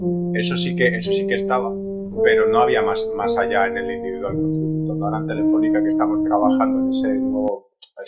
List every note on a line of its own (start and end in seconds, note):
0.00 1.04 F3
1.04 2.11 G3
2.15 3.21 A3
3.21 4.28 A#3
4.29 5.34 D#3
5.34 6.41 D#4
6.41 7.48 C4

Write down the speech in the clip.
Eso sí que, eso sí que estaba, pero no había más, más allá en el individual contributor. No era en Telefónica que estamos trabajando en ese nuevo,